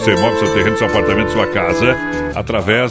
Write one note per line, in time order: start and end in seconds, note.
0.00 0.78 A3
0.00 0.79 E4
0.00 1.56 A4
0.00 0.77 C5
0.77 1.55 D3
0.77 2.33 B4
0.83 1.60 F4
1.55 2.33 E3
1.55 1.94 E4
1.55 2.33 G#4
1.94 2.33 D4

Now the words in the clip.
seu imóvel, seu terreno, seu apartamento, sua casa através